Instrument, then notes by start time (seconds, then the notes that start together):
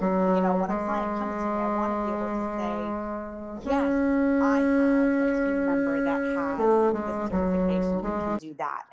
bassoon
0.00 F#3
0.67 G#3
3.64 C#4
6.57 A3
6.92 G#3
7.31 F#3
8.02 G#3